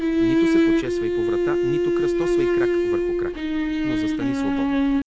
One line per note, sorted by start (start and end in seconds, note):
0.00 0.83 E4
0.83 3.33 F4
3.35 4.19 D#4
4.19 5.02 C#4